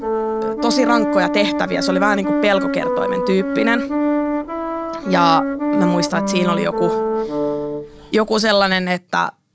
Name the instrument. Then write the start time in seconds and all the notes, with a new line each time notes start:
bassoon
0.00 A3
0.55 D4
1.64 C#4
2.21 D4
2.49 C#4
2.79 B3
3.36 C#4
3.88 D4
4.47 E4
5.02 C#4
5.57 D4
6.11 G3
6.70 A3
7.26 D3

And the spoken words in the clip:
tosi rankkoja tehtäviä. Se oli vähän niin kuin pelkokertoimen tyyppinen. Ja mä muistan, että siinä oli joku, joku sellainen, että